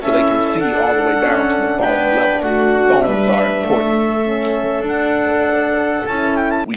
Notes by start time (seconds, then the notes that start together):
0.00 C#4 E4 A4 E5
0.59 D4 F#5
1.20 C#4
1.80 B3 B4 G5
2.41 A3 F#4 F#5
3.01 G3 B4 E5
3.62 A3
3.68 A4
4.24 C#4
4.81 D4
4.87 F#5
6.05 C#4 E4 A5
6.35 G5
6.50 A5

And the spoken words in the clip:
so they can see all the way down to the bone level. Bones are important. We